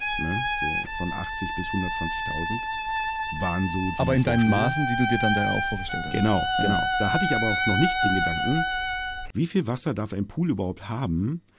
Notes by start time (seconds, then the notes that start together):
0.00 G#5
0.86 A5
4.26 G5
5.88 F#5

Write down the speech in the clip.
ne? so von 80 bis 120.000 waren so die Aber in deinen Maßen, die du dir dann da auch vorgestellt hast. Genau, ja. genau. Da hatte ich aber auch noch nicht den Gedanken, wie viel Wasser darf ein Pool überhaupt haben,